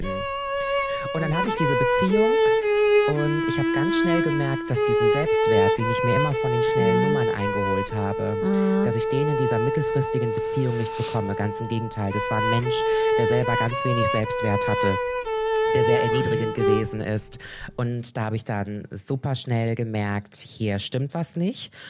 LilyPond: \new Staff \with { instrumentName = "violin" } { \time 4/4 \tempo 4 = 114 cis''2~ cis''8 b'16 a'16 b'4 | a'4 gis'4 e'2~ | e'4 gis'4 a'4 b'4 | a'2 b'4 a'4~ |
a'1~ | a'2. b'4 | a'4. b'8 cis''4 b'4~ | b'4 a'2~ a'8 g'8 | }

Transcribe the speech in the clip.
bin. Und dann mhm. hatte ich diese Beziehung und ich habe ganz schnell gemerkt, dass diesen Selbstwert, den ich mir immer von den schnellen mhm. Nummern eingeholt habe, mhm. dass ich den in dieser mittelfristigen Beziehung nicht bekomme. Ganz im Gegenteil, das war ein Mensch, der selber ganz wenig Selbstwert hatte der sehr erniedrigend gewesen ist. Und da habe ich dann super schnell gemerkt, hier stimmt was nicht.